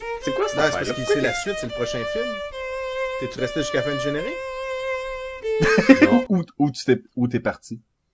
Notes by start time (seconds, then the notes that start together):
0.00 A#4
0.21 C5
0.41 D5
0.84 D#5
1.25 F5
1.45 D#5
1.69 D5
2.51 C5
3.37 D5
4.16 C5
5.42 A4
5.83 C5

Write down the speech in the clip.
C'est quoi cette Non, c'est affaire-là? parce que Pourquoi c'est la suite, c'est le prochain film. T'es-tu resté jusqu'à la fin du générique? Où, où tu t'es où t'es parti?